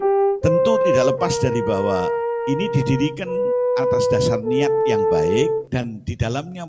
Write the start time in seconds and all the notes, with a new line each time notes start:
0.00 G4
0.42 C5
1.18 A#4
3.25 B4
4.43 A4